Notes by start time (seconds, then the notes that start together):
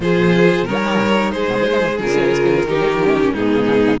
0.00 F3 F4 G#4 C5
0.64 G3 D#4 A#4 C#5
1.31 G#3 G#4 C5
2.00 C#3 F4 A#4
2.65 D#3 D#4 G4
3.03 C#4
3.32 G#2 B3 D#4 G#4